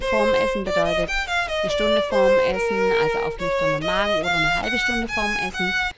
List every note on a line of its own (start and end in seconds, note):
0.01 0.64 C5
0.65 0.85 D5
0.85 1.06 D#5
1.08 1.27 G5
1.27 1.48 F5
1.48 1.69 D#5
1.69 2.10 D5
2.10 2.52 C5
2.52 3.36 A#4
3.38 3.80 C#5
3.81 4.23 D#5
4.23 4.62 F5
4.62 5.05 F#5
5.08 5.50 G#5
5.53 5.92 F#5